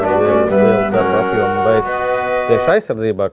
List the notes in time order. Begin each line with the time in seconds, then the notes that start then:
0.00 B3 D4 F#4 D5
0.24 A3 C#4
0.46 G3 B3 B4 E5
0.90 F#3 A#4 F#5
0.96 C#4
1.40 F#4
1.83 B3 B4 D#5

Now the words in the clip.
lielu, lielu darbu apjomu veids tieši aizsardzībā.